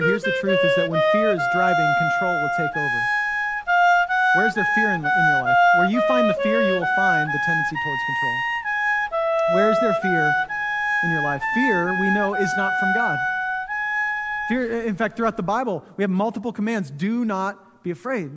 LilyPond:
\new Staff \with { instrumentName = "clarinet" } { \time 4/4 \tempo 4 = 132 ais'8 c''8 cis''4 dis''4 f''4~ | f''2 gis''2 | f''4 fis''4 gis''4 fis''4 | f''4 dis''4 cis''4 fis''4 |
gis''4 ais''2 gis''4 | e''2 fis''4 gis''4~ | gis''4 a''4 gis''4 fis''4~ | fis''2 gis''2 | }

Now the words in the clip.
Here's the truth is that when fear is driving, control will take over. Where's there fear in, in your life? Where you find the fear, you will find the tendency towards control. Where is there fear in your life? Fear, we know, is not from God. Fear, in fact, throughout the Bible, we have multiple commands do not be afraid.